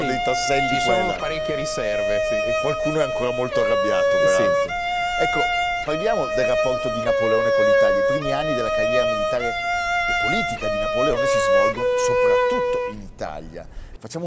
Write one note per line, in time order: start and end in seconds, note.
0.00 1.18 F5
1.19 3.51 D#5
3.51 4.67 C#5
4.67 5.85 F5
5.88 7.05 D#5
7.05 8.21 C#5
8.21 9.39 D#5
9.39 10.56 F5
10.60 11.15 D#5
11.15 11.74 C#5
11.76 12.94 B4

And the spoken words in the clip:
sì, dei tasselli. Ci sono quella. parecchie riserve, sì. E qualcuno è ancora molto arrabbiato, peraltro. Sì. Ecco, parliamo del rapporto di Napoleone con l'Italia. I primi anni della carriera militare e politica di Napoleone si svolgono soprattutto in Italia. Facciamo